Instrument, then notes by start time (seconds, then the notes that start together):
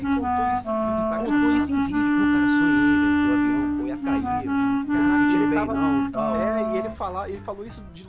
clarinet
0.00 C#4
0.20 B3
0.63 A3
1.25 D4
1.67 C#4
1.89 D4
3.99 C#4
4.20 B3
4.43 C#4
4.85 D4
5.68 C#4
6.11 A3